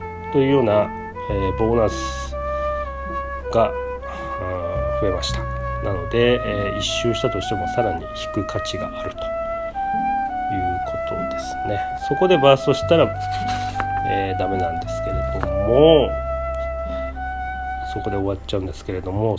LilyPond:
\new Staff \with { instrumentName = "flute" } { \time 4/4 \tempo 4 = 105 a'2 b'4 cis''4 | d''4 cis''4 b'4 cis''4 | d''4 cis''2 dis''4 | e''4 fis''4 dis''2 |
e''4 g''4 fis''4 e''4 | fis''4 g''4 e''4 fis''4 | g''4 fis''4 e''4 d''4 | e''2 fis''2 | }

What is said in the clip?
というような、えー、ボーナスが増えました。なので、えー、1周したとしてもさらに引く価値があると。いうことですね。そこでバーストしたら、えー、ダメなんですけれども。そこで終わっちゃうんですけれども。